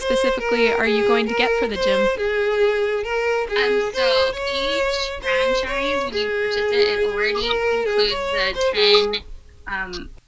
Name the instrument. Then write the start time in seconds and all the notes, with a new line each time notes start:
violin
0.00 C5
0.39 A#4
0.84 G#4
1.26 A#4
1.74 C5
2.17 G#4
3.03 A#4
3.49 G#4
3.93 C5
4.32 C#5
5.22 C5
5.67 C#5
6.11 G#4
7.42 A#4
7.86 G#4
8.09 C#5
8.54 C5
8.75 G#4